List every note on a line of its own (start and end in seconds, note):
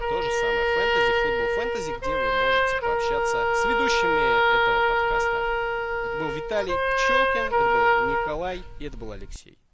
0.00 1.98 A#4
2.01 2.81 C5
2.81 6.67 A#4
6.68 7.51 C5
7.51 8.34 A#4